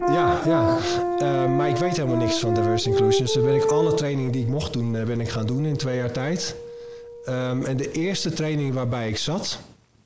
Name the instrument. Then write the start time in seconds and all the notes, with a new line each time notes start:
horn
0.00 F4
0.42 E4
0.80 F4
2.03 E4
2.41 F4
2.83 G4
3.25 A4
4.05 A#4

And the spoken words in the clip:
Ja, ja. Uh, maar ik weet helemaal niks van diverse inclusion. Dus dan ben ik alle trainingen die ik mocht doen, ben ik gaan doen in twee jaar tijd. Um, en de eerste training waarbij ik zat,